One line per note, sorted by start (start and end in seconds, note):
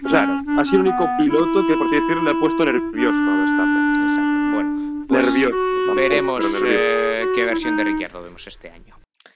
0.00 0.42 C#4
0.43 0.64 D4
0.64 0.83 C#4
0.83 1.25 B3
1.26 2.94 E4
2.94 5.05 D4
5.08 5.48 C#4
5.48 6.33 F#4
6.36 6.53 E4
6.53 6.72 F#4
6.72 7.14 G#4
7.18 7.48 F#4
7.48 7.59 E4
7.60 8.02 D#4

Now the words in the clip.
O sea, Claro, ha sido el único piloto que, por así decirlo, le ha puesto nervioso a Verstappen. exacto. Bueno, pues nervioso. tampoco, veremos nervioso. eh, qué versión de Ricciardo vemos este año.